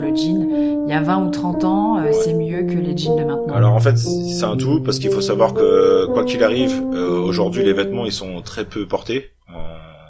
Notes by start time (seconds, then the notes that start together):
0.00 D#4
0.50 D4
1.52 D#4
2.02 A3
2.51 F3
3.05 A#3
3.53 A#2
4.05 F3
4.52 C3
5.02 G3
5.54 A3
6.06 B3
6.57 C4
7.05 F3
7.55 G3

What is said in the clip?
le jean il y a 20 ou 30 ans, euh, c'est mieux que les jeans de maintenant? Alors en fait, c'est un tout parce qu'il faut savoir que quoi qu'il arrive, euh, aujourd'hui les vêtements ils sont très peu portés, en